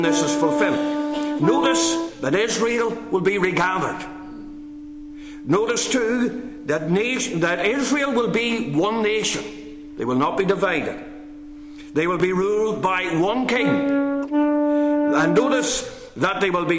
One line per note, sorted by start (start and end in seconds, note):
0.00 1.39 D4
1.39 2.10 E4
2.10 13.53 D4
13.54 14.25 C#4
14.28 15.71 D4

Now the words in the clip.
this is fulfilled. Notice that Israel will be regathered. Notice too that, nation, that Israel will be one nation. They will not be divided. They will be ruled by one king. And notice that they will be